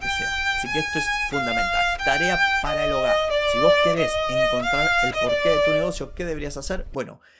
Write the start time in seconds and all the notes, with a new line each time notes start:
0.00 G5
0.65 G#5
1.32 F5
1.98 G5
2.66 D#5
3.30 D5
3.96 D#5
4.62 F5
5.13 D#5
5.28 D5